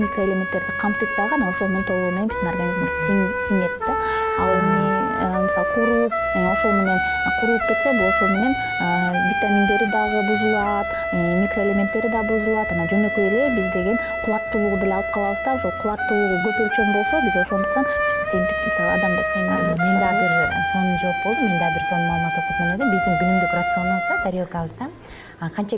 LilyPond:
\new Staff \with { instrumentName = "trumpet" } { \time 4/4 \tempo 4 = 79 cis''2. b'4~ | b'4 a'2 d''4 | e''4 fis''4 e''4 fis''4 | g''4 fis''4 e''2~ |
e''1~ | e''4 fis''4 g''4 d''4 | dis''2 f''4 g''4~ | g''2 f''2 | }